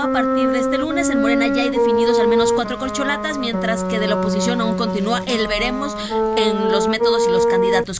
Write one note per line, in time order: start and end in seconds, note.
0.00 0.87 C4
0.87 1.74 C#4
1.74 2.60 A#3
2.62 3.49 G#3
3.52 5.26 F#3
5.26 6.08 G#3
6.08 6.95 A3
6.98 7.84 A#3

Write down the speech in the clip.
a partir de este lunes. En Morena ya hay definidos al menos cuatro corcholatas, mientras que de la oposición aún continúa el veremos en los métodos y los candidatos.